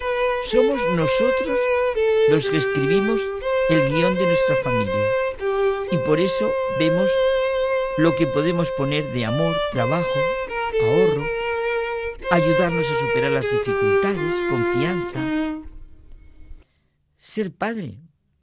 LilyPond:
\new Staff \with { instrumentName = "violin" } { \time 4/4 \tempo 4 = 123 b'4 a'8 b'8 c''4 b'4 | a'4 g'2 c''4 | b'8 c''4 b'8 c''4 g'4 | c''1~ |
c''2. d''4 | c''4. ais'8 a'4 ais'4~ | ais'4 c''4 ais'4. gis'8 | g'4 f'2 dis'4 | }